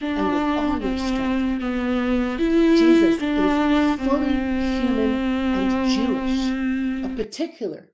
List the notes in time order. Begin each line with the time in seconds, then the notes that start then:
0.01 D4
0.80 C4
1.60 B3
2.38 E4
3.19 D4
3.97 C4